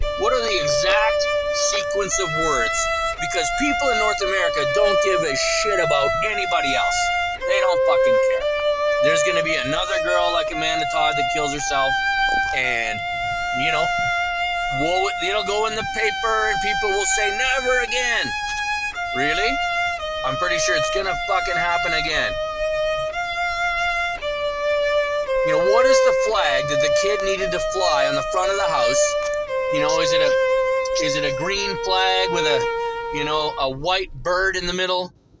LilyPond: \new Staff \with { instrumentName = "violin" } { \time 4/4 \tempo 4 = 57 d''2 e''4 f''4 | d''4 e''4 f''4 c''4 | d''4 dis''4 f''4 g''4 | f''2. g''4~ |
g''4 gis''4 f''4 dis''4 | f''4 dis''4 f''4 d''4 | c''4 d''4 dis''4 d''4 | c''2 ais'2 | }